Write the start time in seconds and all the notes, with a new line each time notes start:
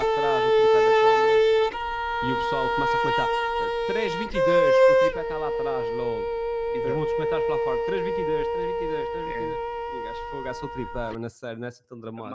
0.00 A4
1.71 A#4
4.33 C5
5.12 A#4